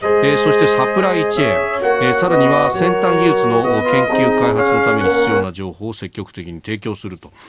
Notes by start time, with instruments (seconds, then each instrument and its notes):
0.01 tuba G#3, trombone G#4, horn C5, trumpet D#5
1.35 tuba C#4, horn C#5, trumpet E5
1.81 tuba A#3, trombone F#4, trumpet F#5
2.27 tuba B3, horn B4, trumpet D#5
2.73 tuba F#3, horn A#4, trumpet C#5
3.63 tuba B3, horn B4, trumpet D#5
3.84 trombone F4
4.08 tuba C4, trombone D#4, horn G#4
4.53 tuba C#4, trombone C#4, trumpet F5
4.99 tuba A#3, horn A#4, trumpet F#5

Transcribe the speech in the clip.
えー、そしてサプライチェーン、えー、さらには先端技術の研究開発のために必要な情報を積極的に提供すると